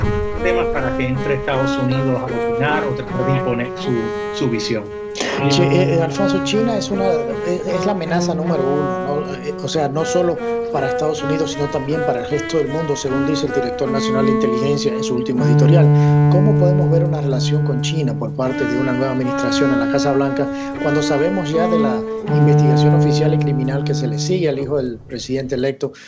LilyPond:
\new Staff \with { instrumentName = "double bass" } { \time 4/4 \tempo 4 = 78 gis8 ais8 c'8 gis8 cis'8 c'8 ais8 gis8 | fis4 gis2 cis4 | cis'8 c'8 ais8 gis8 fis8 f8 fis4~ | fis4 b8 ais8 b8 cis'8 dis'8 b8 |
e'8 dis'8 cis'8 b8 a2 | d1 | d'4 cis'2 d'4 | a4 d2. | }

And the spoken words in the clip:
Temas para que entre Estados Unidos a opinar o tratar de imponer su, su visión. Eh, eh, Alfonso, China es una es, la amenaza número uno, ¿no? Eh, o sea, no solo para Estados Unidos, sino también para el resto del mundo, según dice el director nacional de inteligencia en su último editorial. ¿Cómo podemos ver una relación con China por parte de una nueva administración en la Casa Blanca cuando sabemos ya de la investigación oficial y criminal que se le sigue al hijo del presidente electo